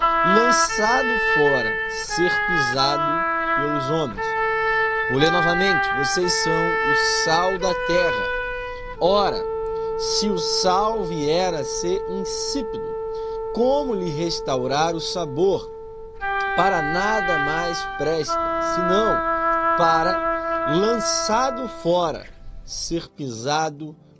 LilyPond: \new Staff \with { instrumentName = "oboe" } { \time 4/4 \tempo 4 = 87 e'4 a'2 gis'4 | e'2 a'4. g'8~ | g'4 a'2 b'4~ | b'4 a'2.~ |
a'1~ | a'2.~ a'8 g'8~ | g'2~ g'8 e'4.~ | e'1 | }